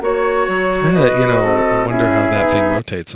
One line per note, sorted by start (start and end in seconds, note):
0.00 0.47 A#3
0.00 1.88 F#4
0.00 0.94 C#5
0.00 0.93 C#5
0.47 0.94 F#3
0.93 1.41 B3
0.93 1.41 B4
0.93 1.86 D#5
1.42 1.88 C4
1.42 1.89 A4
1.88 2.32 C#4
1.88 2.35 E4
1.88 2.79 G#4
1.88 2.79 E5
2.32 2.79 B3
2.32 2.79 D#4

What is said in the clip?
kind of, you know, I wonder how that thing rotates